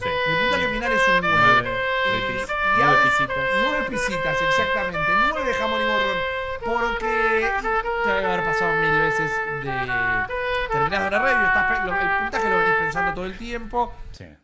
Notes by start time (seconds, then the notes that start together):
0.01 B4
0.84 C5
1.21 D5
1.64 C5
2.48 D5
3.28 C5
3.92 B4
4.10 C5
4.93 D5
5.35 C5
6.61 A#4
7.00 A4
7.41 G4
7.62 A4
7.83 A#4
8.22 A4
9.66 G4
9.86 F#4
10.29 B4
10.69 A4
10.90 G4
11.12 F#4
11.89 G4
12.32 A4
12.94 G4